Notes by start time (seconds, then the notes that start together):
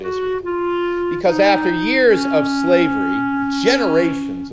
0.00 F#4
0.42 F4
1.23 D#4
2.05 C#4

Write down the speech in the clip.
Israel. Because after years of slavery, generations